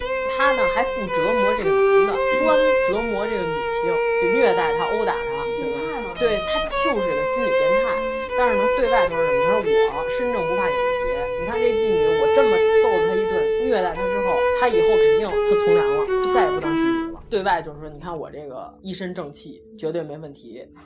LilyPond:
\new Staff \with { instrumentName = "violin" } { \time 4/4 \tempo 4 = 112 c''2 b'4 g'4 | c''4. ais'2~ ais'8~ | ais'2.~ ais'8 dis''8~ | dis''8 cis''8 c''2~ c''8 b'8~ |
b'8 c''8 b'4 a'8 b'4.~ | b'4. a'2~ a'8~ | a'2 b'4. a'8~ | a'8 gis'4. fis'4 e'4 | }